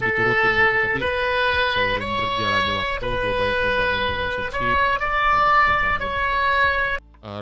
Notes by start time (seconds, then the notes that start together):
0.00 A4
1.00 B4
2.00 C#5
3.01 B4
4.52 C#5
5.00 D5
6.00 C#5